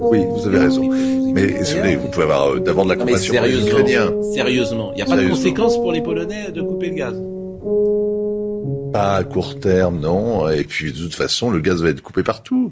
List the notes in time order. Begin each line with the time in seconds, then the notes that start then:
0.00 A#3
0.51 C4
1.50 C#4
2.53 F#3
3.55 G#3
4.55 C#4
5.05 C4
5.60 A#3
6.06 G#3
6.57 F#3
7.64 G#3
8.63 C#3